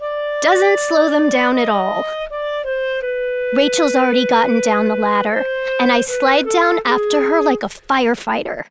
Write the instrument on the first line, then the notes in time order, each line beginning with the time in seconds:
clarinet
0.00 D5
1.52 D#5
2.30 D5
2.64 C5
3.02 B4
5.31 C5
6.08 B4
6.45 A4
6.84 G#4